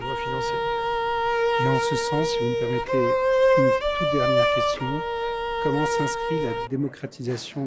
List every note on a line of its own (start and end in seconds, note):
0.00 2.86 A#4
2.87 3.81 C5
3.81 4.76 D5
4.79 6.67 A#4